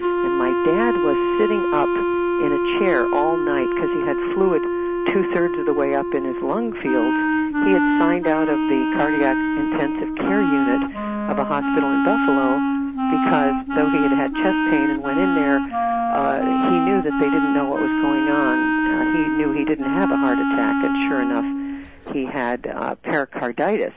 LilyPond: \new Staff \with { instrumentName = "clarinet" } { \time 4/4 \tempo 4 = 88 f'1~ | f'1~ | f'2 dis'4 d'4 | dis'2. cis'4 |
gis4 cis'2 c'4 | cis'4 dis'4 cis'4 ais4 | c'4 cis'4 dis'2~ | dis'4 cis'2. | }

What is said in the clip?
and my dad was sitting up in a chair all night because he had fluid two thirds of the way up in his lung fields. He had signed out of the cardiac intensive care unit of a hospital in Buffalo because though he had had chest pain and went in there, uh, he knew that they didn't know what was going on. Uh, he knew he didn't have a heart attack, and sure enough, he had uh, pericarditis.